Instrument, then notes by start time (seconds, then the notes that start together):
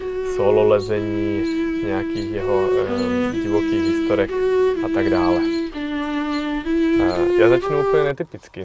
viola
0.00 F#4
0.95 E4
2.37 F#4
2.87 B3
3.33 E4
4.29 F#4
4.75 E4
5.74 D4
6.64 E4
7.16 F4
7.61 G4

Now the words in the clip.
solo lezení, nějakých jeho eh, divokých historek a tak dále. Eh, já začnu úplně netypicky.